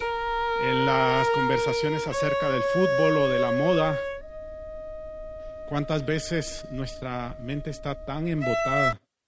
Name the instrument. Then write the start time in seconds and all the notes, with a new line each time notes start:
violin
0.00 A#4
2.11 C#5
4.21 D#5
8.40 E5